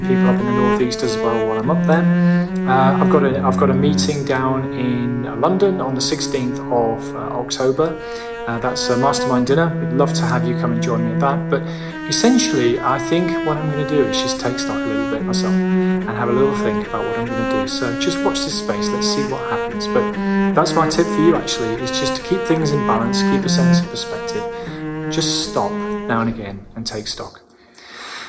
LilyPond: \new Staff \with { instrumentName = "cello" } { \time 4/4 \tempo 4 = 73 fis8 gis8 a4 f4 fis4 | fis,4 cis2.~ | cis4. ais4 b4 e8~ | e2~ e8 dis'4 e'8~ |
e'8 c'4 cis'4 fis4 gis8~ | gis8 ais8 c'8 cis'4 gis4 ais8 | gis8 g8 dis8 gis8 ais8 c'8 ais8 gis8 | g8 f8 ais4 dis4 gis4 | }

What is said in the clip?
people up in the northeast as well while I'm up there. Uh, I've got a I've got a meeting down in London on the 16th of uh, October. Uh, that's a mastermind dinner. We'd love to have you come and join me at that. But essentially, I think what I'm going to do is just take stock a little bit myself and have a little think about what I'm going to do. So just watch this space. Let's see what happens. But that's my tip for you actually is just to keep things in balance, keep a sense of perspective. Just stop now and again and take stock.